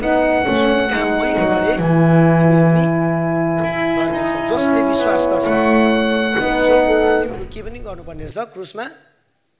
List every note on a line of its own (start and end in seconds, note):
0.00 0.45 B3
0.00 0.44 D#4
0.00 4.53 B4
0.00 1.81 F#5
0.44 0.90 A3
0.44 0.89 C#4
0.90 1.35 G#3
0.90 1.80 D#4
1.38 1.78 F#3
1.78 3.60 E3
1.78 6.35 E4
1.78 5.44 G#5
3.63 4.09 E4
4.11 4.55 D#4
4.53 4.98 C#4
4.53 6.35 C#5
4.98 5.44 B3
5.44 6.36 A3
5.44 7.26 F#5
6.38 7.29 B3
6.38 7.29 D#4
6.38 6.86 B4
6.86 7.31 A4